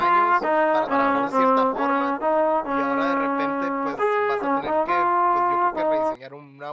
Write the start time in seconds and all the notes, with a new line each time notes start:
0.00 F4
0.43 D#4
0.87 C#4
1.31 C4
1.77 C#4
2.20 D#4
2.65 C#4
3.98 G#4
4.41 C#4
4.66 D#4
4.87 F4
5.74 D#4